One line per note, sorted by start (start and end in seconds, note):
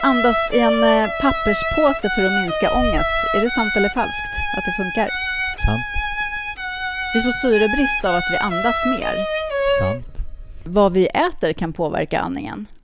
0.00 0.49 E5
0.51 1.00 D5
1.03 2.01 E5
2.02 2.47 F#5
2.47 2.97 D#5
2.97 3.45 E5
3.45 3.94 F#5
3.96 5.06 G#5
5.06 5.55 F#5
5.57 6.56 G#5
6.56 7.52 F#5
7.52 8.01 G#5
8.05 8.50 F#5
8.50 8.99 E5
9.01 9.50 D#5
9.50 9.99 C#5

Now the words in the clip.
andas i en eh, papperspåse för att minska ångest. Är det sant eller falskt att det funkar? Sant. Vi får syrebrist av att vi andas mer. Sant. Vad vi äter kan påverka andningen.